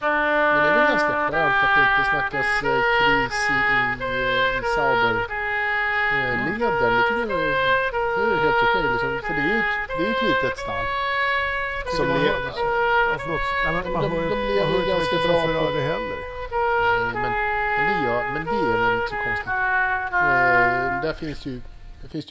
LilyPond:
\new Staff \with { instrumentName = "oboe" } { \time 4/4 \tempo 4 = 91 d'2 g'4. gis'8 | ais'4 gis'4 c''4 ais'4 | gis'2 ais'4 c''4 | ais'2 gis'4 c''4 |
cis''2 b'4 ais'4 | cis''4 b'2.~ | b'4 ais'4 gis'2 | ais'4 gis'8 fis'4 f'4. | }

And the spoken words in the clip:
men det är väl ganska skönt att det inte snackas eh, kris i, i, eh, i Sauber-leden. Eh, det tycker jag är, det är helt okej. Liksom. För det är ju ett, det är ett litet stall. Som lever... Ja, förlåt. Nej, men man de, hör ju, de lever man ju ganska bra från Ferrari på... heller. Nej, men, men, det gör, men det är väl inte så konstigt. Uh, där finns det ju det finns